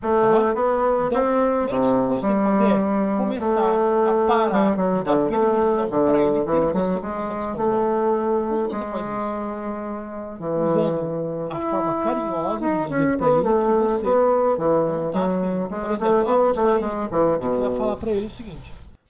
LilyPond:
\new Staff \with { instrumentName = "bassoon" } { \time 4/4 \tempo 4 = 107 a4 b4 c'4 c4 | g2 a2 | g8 fis8 d8 a4 d4 e8 | fis8 gis4 a2 gis8~ |
gis2~ gis8 e4.~ | e8 e'2 dis'8 cis'8 b8 | a4 b4 e4 fis4 | gis8 a8 b8 a8 gis8 e8 b,4 | }